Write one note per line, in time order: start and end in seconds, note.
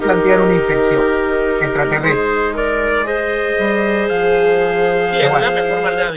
0.00 2.01 D#3
0.00 3.04 D#4
0.00 2.00 G4
0.00 2.03 A#4
2.01 3.54 G#3
2.01 2.54 G#4
2.01 2.53 C5
2.54 3.04 A#4
2.54 3.06 D5
3.04 6.09 G#4
3.04 6.10 C5
3.04 4.08 D#5
3.58 4.09 G3
4.08 6.10 F3
4.08 6.10 F5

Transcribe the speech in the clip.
plantean una infección extraterrestre. Sí, es la mejor manera de